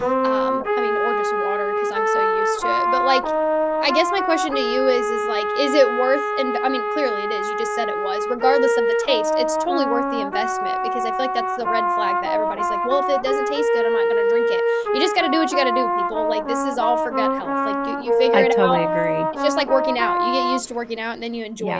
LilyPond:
\new Staff \with { instrumentName = "trombone" } { \time 4/4 \tempo 4 = 93 c'4 gis'2 a'4 | f'4 dis'4 f'8 fis'8 gis'4~ | gis'1~ | gis'4 ais'4 dis'4 cis'4 |
fis'2 f'4 dis'8 f'8 | fis'8 gis'8 ais'2 gis'8 fis'8 | f'4 dis'8 cis'8 dis'8 c'8 cis'4 | ais4 dis'4 cis'8 dis'8 f'4 | }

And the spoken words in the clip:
um I mean or just water because I'm so used to it. But like I guess my question to you is is like is it worth and I mean clearly it is you just said it was regardless of the taste it's totally worth the investment because I feel like that's the red flag that everybody's like well if it doesn't taste good I'm not going to drink it you just got to do what you got to do people like this is all for gut health like you, you figure i it totally out I totally agree it's just like working out you get used to working out and then you enjoy Yeah.